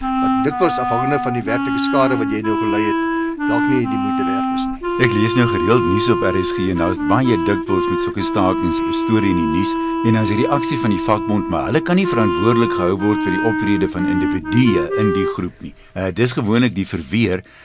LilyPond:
\new Staff \with { instrumentName = "clarinet" } { \time 4/4 \tempo 4 = 125 c'4 b2 cis'4~ | cis'4 e'2 d'4 | c'2 f'2~ | f'2 e'8 d'8 e'4 |
f'4 e'2.~ | e'1~ | e'4 f'2 dis'4~ | dis'4 d'4 dis'8 f'8 g'4 | }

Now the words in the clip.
wat dikwels afhangende van die werklike skade wat jy nou gelei het dalk nie die moeite werd is nie. Ek lees nou gereeld nuus op RSG en daar's baie dikwels met sulke stakings storie in die nuus en as hierdie aksie van die vakbond maar hulle kan nie verantwoordelik gehou word vir die optrede van individue in die groep nie. Uh, dis gewoonlik die verweer,